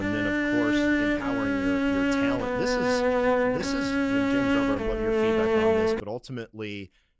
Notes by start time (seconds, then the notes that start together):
0.00 D4
1.20 C#4
2.40 B3
3.62 C#4
4.77 A3